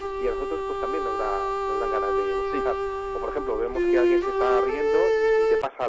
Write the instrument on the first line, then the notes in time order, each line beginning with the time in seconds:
viola
0.00 G4
3.75 F4
4.21 G4
4.68 A4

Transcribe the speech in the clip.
y a nosotros pues también nos da nos dan ganas de bostezar. O por ejemplo, vemos que alguien se está riendo y, te pasa